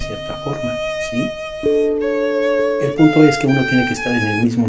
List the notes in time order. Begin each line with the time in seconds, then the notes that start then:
0.00 D#5
2.01 C#5
2.97 F5
3.48 G5
3.96 G#5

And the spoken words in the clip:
cierta forma, ¿sí? El punto es que uno tiene que estar en el mismo